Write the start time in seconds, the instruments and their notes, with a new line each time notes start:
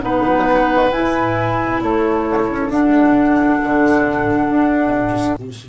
0.00 bassoon B3, clarinet D#4, oboe B4, flute F#5
0.90 bassoon E4, clarinet E4, flute G#5
1.82 bassoon A3, oboe A4, flute C#5
2.50 bassoon C#4
2.69 bassoon D4, clarinet D4, flute F#5
3.63 bassoon D3
4.49 bassoon D4